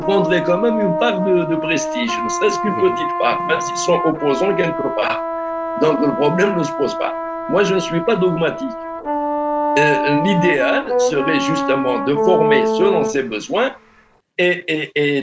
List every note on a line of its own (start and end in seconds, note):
0.00 2.07 D#4
2.07 4.14 F4
4.15 9.04 E4
9.04 10.57 D4
10.57 10.83 C#4
10.87 11.13 B3
11.13 12.12 C#4
12.12 13.15 A3